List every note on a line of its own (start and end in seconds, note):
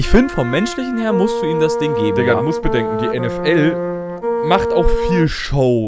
0.01 1.07 F4
1.07 2.62 A#3
2.62 3.14 A3
3.15 4.21 F3
4.21 5.26 A#3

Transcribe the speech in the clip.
Ich finde, vom menschlichen her musst du ihm das Ding geben. Digga, ja. du musst bedenken, die NFL macht auch viel Show.